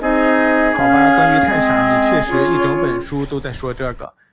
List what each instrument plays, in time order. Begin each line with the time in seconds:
0.00 bassoon C4, clarinet D#4, oboe G#4, flute D#5
0.74 bassoon C#4, clarinet C#4, flute F5
1.49 bassoon G#3, clarinet C4, flute D#5
2.25 bassoon C#3, clarinet F4, flute C#5